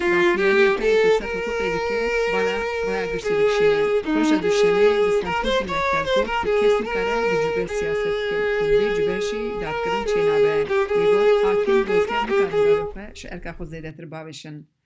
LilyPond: \new Staff \with { instrumentName = "violin" } { \time 4/4 \tempo 4 = 149 f'4 g'4 a'4 ais'4~ | ais'1 | gis'2 dis'4 gis'4~ | gis'4 ais'8 c''8 cis''4 c''8 ais'8 |
gis'4 ais'2 gis'4~ | gis'1 | ais'4 gis'4. g'8 gis'4~ | gis'4 g'8 gis'8 ais'8 g'8 gis'4 | }